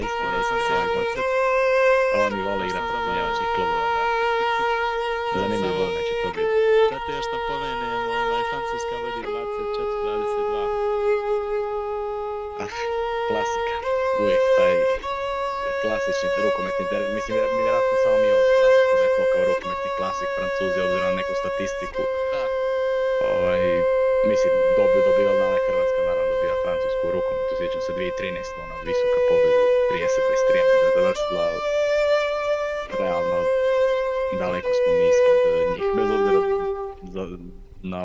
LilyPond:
\new Staff \with { instrumentName = "violin" } { \time 4/4 \tempo 4 = 52 ais'4 c''4 ais'2~ | ais'4. a'8 ais'2 | gis'2. ais'4 | c''4 cis''2 c''4~ |
c''4 cis''2 c''4~ | c''1~ | c''4 b'4 c''4 d''4~ | d''8 c''4. b'4 g'4 | }